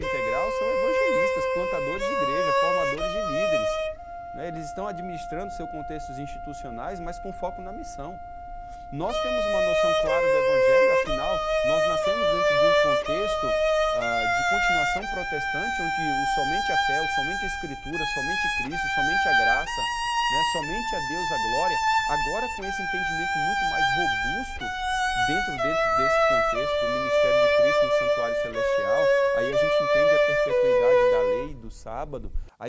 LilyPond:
\new Staff \with { instrumentName = "violin" } { \time 4/4 \tempo 4 = 61 c''2 cis''4 dis''4 | f''1~ | f''4~ f''16 dis''4 c''4 dis''8.~ | dis''16 d''4 dis''4 f''4 g''8.~ |
g''2~ g''16 gis''8. g''4 | ais''4 a''2 g''4~ | g''4 fis''4 e''4 d''4~ | d''4 cis''4 d''4 b'4 | }